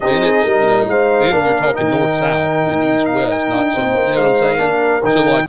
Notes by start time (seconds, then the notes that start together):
0.00 C4 D#4 G4 D#5
0.21 G#4
0.43 G3 A#4
0.87 G#3 C5 F5
1.30 A#3 D4 A#4
1.73 D#3 D#4 G5
2.66 D#4
3.05 F5
3.30 G5
3.51 D4
3.73 C4 C5
3.95 A#3
4.16 G#3 F5
4.57 A#3 D4 A#4
5.03 D#3 D#4 G5